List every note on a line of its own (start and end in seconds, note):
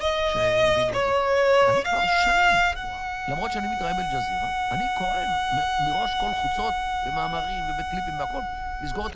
0.00 0.91 D#5
0.93 1.84 C#5
1.84 2.75 F5
2.75 9.12 F#5